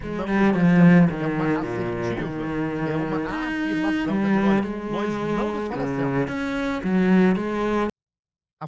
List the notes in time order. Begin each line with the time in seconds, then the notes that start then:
0.02 G#3
0.27 G3
0.54 F3
1.10 D#3
1.62 A#2
2.20 D#3
3.29 D#4
4.08 G3
4.63 G#3
5.73 C#3
6.27 C#4
6.83 F#3
7.35 G#3